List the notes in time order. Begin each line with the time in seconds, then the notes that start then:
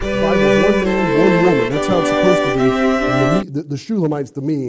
0.00 G3 G4 B4 D5
0.83 A3 E4 A4 C5
1.71 B3 D4 G4 D5
2.57 C4 E5
3.00 D4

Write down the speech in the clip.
The Bible's one man, one woman. That's how it's supposed to be. And the, me, the, the Shulamite's the me.